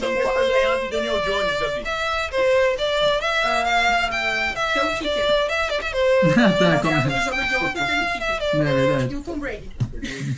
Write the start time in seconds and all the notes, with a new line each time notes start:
0.00 C5
0.91 D5
1.85 E5
2.31 C5
2.78 D5
3.20 E5
3.64 F5
4.11 G5
4.55 E5
5.03 D5
5.49 E5
5.69 D5
5.81 E5
5.92 C5
6.37 D5
6.84 E5
7.09 F5
7.31 G5
7.75 F5
8.20 E5
8.39 D5
8.65 C5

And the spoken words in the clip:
gente faz pra ganhar do Daniel Jones, Gabi? Uh, tem um kicker. tá, Baseado como... no jogo de ontem, teve um kicker. Não é verdade? E o Tom Brady.